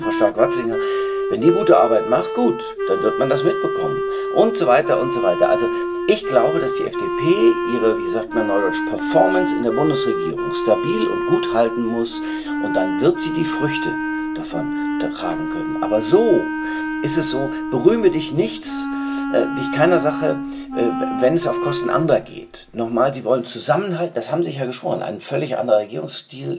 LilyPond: \new Staff \with { instrumentName = "clarinet" } { \time 4/4 \tempo 4 = 87 e'8 f'8 g'4 a'2 | g'2. f'4~ | f'4 g'4 f'2 | dis'4 d'4 g'4 f'4~ |
f'4. dis'8 d'4 dis'4~ | dis'4 d'4 dis'2~ | dis'2. cis'4~ | cis'2 c'4 f'4 | }